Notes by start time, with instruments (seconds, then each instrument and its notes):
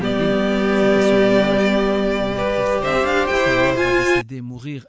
0.00 cello G3, viola B3, violin G4 D5
2.35 viola G4, violin B4
2.81 cello C4, violin C5 E5
3.04 cello D4, violin F5
3.26 cello E4, violin G5
3.76 cello F4, viola F4, violin G#5